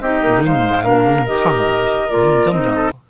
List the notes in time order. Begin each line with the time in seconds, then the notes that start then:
0.00 C4 D#4 G4 D#5
0.21 A#3
0.44 G#3 C5 F5
0.83 A#3 D4 A#4
1.26 D#3 G4 D#5
2.09 A#3 F4 D5
2.50 C4 D#4 D#5
2.75 A4